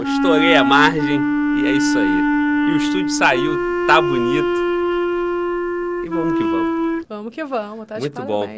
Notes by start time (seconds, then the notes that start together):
0.00 C#4
0.95 D4
3.30 F4
6.07 E4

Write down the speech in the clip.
Estourei a margem e é isso aí. E o estúdio saiu, tá bonito. E vamos que vamos. Vamos que vamos, tá de Muito bom.